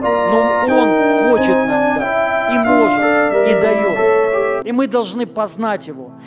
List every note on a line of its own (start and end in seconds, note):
0.00 0.67 A#3
0.00 0.68 F4
0.00 0.66 D5
0.00 0.68 A#5
0.67 0.97 D#4
0.67 1.68 D#4
0.67 1.34 A#4
0.67 1.34 G5
0.97 1.30 D4
1.34 1.98 C4
1.34 1.67 C5
1.34 1.99 G#5
1.68 2.01 D4
1.68 1.99 D5
1.98 2.64 C#4
1.98 2.66 E4
1.98 2.96 E5
1.98 2.64 G5
2.64 3.30 D4
2.64 2.99 F4
2.64 3.30 F5
2.96 3.33 A4
2.96 3.95 D5
3.30 3.96 G3
3.30 3.64 A#4
3.30 4.62 E5
3.64 3.95 E4
3.95 4.62 A3
3.95 4.28 A4
3.95 4.61 C#5
4.32 4.62 G4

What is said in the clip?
Но Он хочет нам дать. И может, и дает. И мы должны познать Его.